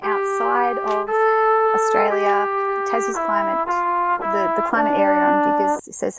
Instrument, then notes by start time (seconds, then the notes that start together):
trombone
0.02 G4
1.07 A4
2.10 G4
3.15 E4
3.67 F4
4.21 E4
4.74 D4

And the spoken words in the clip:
outside of Australia, Tassie's climate, the, the climate area on Diggers says